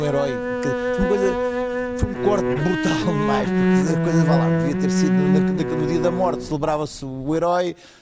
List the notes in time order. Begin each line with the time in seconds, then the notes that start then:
0.00 B3
2.14 B2
2.59 D#4
3.01 G#3
3.45 F#3
3.85 E3
4.72 F#3
5.58 B2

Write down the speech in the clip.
um herói. Foi uma coisa foi um corte brutal demais, porque a coisa, vá lá, devia ter sido no, no dia da morte, celebrava-se o herói,